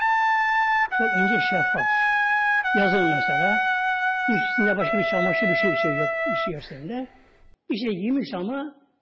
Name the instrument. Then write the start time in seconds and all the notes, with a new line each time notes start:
trumpet
0.00 A5
0.91 F#5
1.76 G#5
2.63 F#5
4.79 E5